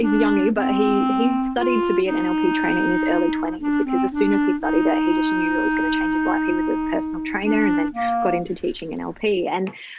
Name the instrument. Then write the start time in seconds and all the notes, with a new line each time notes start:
clarinet
0.00 D4
0.56 C4
1.56 F4
2.04 D#4
3.59 D4
3.84 C4
4.11 D4
4.59 D#4
7.42 D4
7.91 A#3